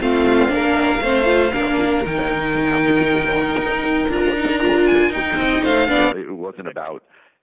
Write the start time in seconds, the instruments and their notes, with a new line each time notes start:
0.00 cello A3, viola C4, violin F4 F5
0.48 cello A#3, viola D4, violin A#4
1.00 cello A3, viola C4, violin C5
1.24 viola F4
1.52 cello A#3, viola D4, violin A#4
2.04 cello D#3, viola D#4, violin G5
3.56 cello D#4
4.08 cello D4, viola F4, violin A#5
4.35 viola D#4
4.61 viola F4
4.86 violin G#5
5.09 cello D#4, viola D#4, violin G5
5.36 cello C4, violin D#5
5.63 cello A3, violin C5 F5
5.87 cello B3, viola D4, violin D5